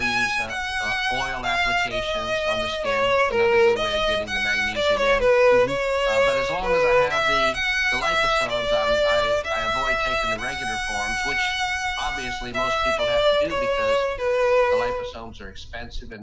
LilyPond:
\new Staff \with { instrumentName = "violin" } { \time 4/4 \tempo 4 = 127 gis''4 fis''2 f''4 | dis''2 cis''4 ais'4 | dis''4 fis''4 d''8 cis''8 b'4 | cis''2 b'4 e''4 |
fis''4 e''4 d''2 | e''2 fis''2~ | fis''2~ fis''8 e''4 d''8~ | d''8 cis''4. b'2 | }